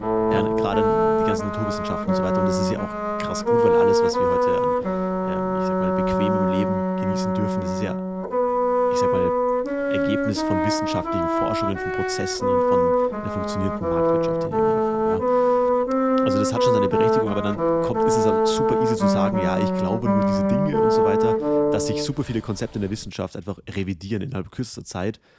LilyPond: \new Staff \with { instrumentName = "bassoon" } { \time 4/4 \tempo 4 = 87 a,4 a4 gis4 fis4 | gis4 ais4 b4 fis4~ | fis1 | b2 cis'4 dis'4 |
e'4 fis'4 b4 gis4 | e4 a4 b4 c'4 | b8 a8 gis8 e8 a4. g8 | fis4 g4 a4 d4 | }